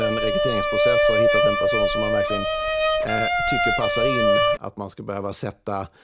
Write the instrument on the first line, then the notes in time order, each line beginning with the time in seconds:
violin
0.00 D5
2.27 D#5
3.07 F5
3.80 D5